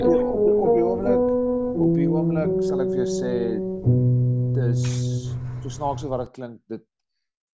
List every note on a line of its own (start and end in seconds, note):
0.00 0.34 B3
0.34 0.64 G#3
0.64 0.99 A#3
1.05 1.75 B3
1.75 2.42 E3
2.42 3.83 F#3
3.85 5.26 B2